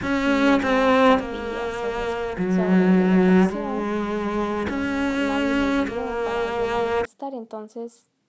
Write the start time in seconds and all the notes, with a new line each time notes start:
0.02 C#4
0.62 C4
1.19 A#3
2.38 F#3
3.49 G#3
4.69 C#4
5.87 A#3